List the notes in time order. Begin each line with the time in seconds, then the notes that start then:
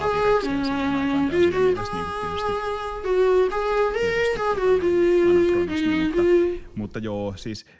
0.00 G#4
0.43 C#4
1.31 F4
1.51 F#4
1.76 G#4
3.04 F#4
3.51 G#4
3.94 A#4
4.36 G#4
4.57 F#4
4.81 F4
5.68 D#4
6.13 F4